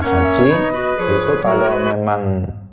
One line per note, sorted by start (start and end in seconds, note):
0.00 0.47 A#3
0.00 0.48 C#4
0.00 0.72 C#5
0.00 0.22 F#5
0.22 0.46 E5
0.47 0.96 B3
0.47 0.72 D#4
0.47 0.99 D#5
0.72 0.95 F#4
0.72 1.45 B4
0.95 1.42 F3
0.95 1.44 G#4
0.95 1.92 C#5
1.42 1.66 F#3
1.42 1.92 F#4
1.42 1.70 A#4
1.69 1.92 G#3
1.69 1.92 B4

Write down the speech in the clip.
haji. Itu kalau memang